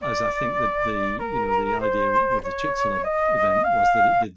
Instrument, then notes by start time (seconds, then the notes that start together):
flute
0.01 D5
1.19 A#4
1.80 C5
2.43 C#5
3.04 D#5
3.64 F5